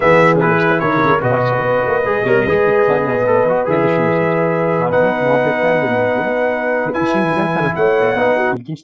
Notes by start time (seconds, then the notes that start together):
0.00 E3 B3 G#4 E5
0.39 E4 B4
0.79 D#3 A#4 C#5
1.03 C#3
1.20 B2 F#4 B4 D#5
1.61 B3
1.86 A#3
2.05 G#3 G#4
2.23 G3 A#4 C#5
2.45 G#3 G#4 B4
2.88 B3
3.26 A4
3.48 F#4
3.65 E3 G#4 E5
4.89 B3 D#4 F#5
6.93 E4 G#5
7.30 E3
7.75 A3 C#5 F#5
8.14 B3 D#4 B4
8.37 F#4